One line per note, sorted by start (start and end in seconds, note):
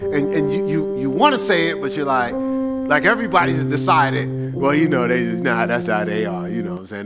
0.00 2.25 G3
2.28 3.40 C4
3.40 4.53 C3
4.55 6.77 F3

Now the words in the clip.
And, and you, you, you want to say it, but you're like, like everybody's decided well, you know, they just, nah, that's how they are. You know what I'm saying?